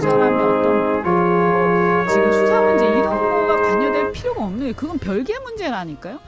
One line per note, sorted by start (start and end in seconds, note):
0.00 1.04 G#3
0.00 1.03 C4
0.00 1.03 D#4
0.00 1.04 G#4
1.03 2.08 F3
1.03 2.06 F4
1.03 2.06 G#4
1.03 3.11 C#5
2.06 3.09 G3
2.06 4.13 D#4
2.06 3.10 A#4
3.09 4.13 G#3
3.09 4.16 G#4
3.09 4.14 C5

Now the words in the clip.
사람의 어떤 뭐 지금 수사 문제 이런 거가 관여될 필요가 없는 게 그건 별개 문제라니까요.